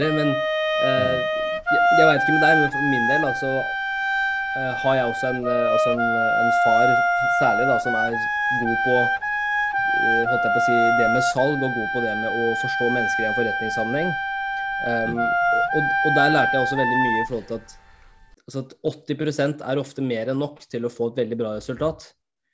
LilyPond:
\new Staff \with { instrumentName = "clarinet" } { \time 4/4 \tempo 4 = 111 dis''2. f''4 | g''4 gis''4 g''2~ | g''2 dis''4 f''4~ | f''2~ f''8 fis''8 gis''4 |
g''4 gis''4 g''4 f''4~ | f''4 g''2.~ | g''1 | f''4 g''2 a''4 | }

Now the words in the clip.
Men eh, jeg, jeg veit ikke med deg, men for min del altså, eh, har jeg også en, eh, altså en, en far særlig da, som er god på holdt jeg på å si, det med salg og god på det med å forstå mennesker i en forretningssammenheng. Um, og, og der lærte jeg også veldig mye i forhold til at, altså at 80% er ofte mer enn nok til å få et veldig bra resultat.